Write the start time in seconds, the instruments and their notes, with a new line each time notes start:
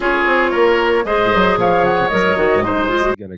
0.00 bassoon C#4, clarinet F4, oboe G#4, flute C#5
0.26 bassoon C4
0.50 bassoon A#3, oboe A#4
1.04 bassoon G#3, clarinet G#4, oboe C5, flute D#5
1.34 bassoon F#3
1.57 bassoon F3, oboe C#5, flute F5
1.84 flute F#5
2.08 bassoon F#3, clarinet A#4, flute D#5
2.36 bassoon D#3, clarinet F#4
2.62 bassoon G#3, clarinet D#4, oboe C5
2.89 clarinet F4
3.01 clarinet F#4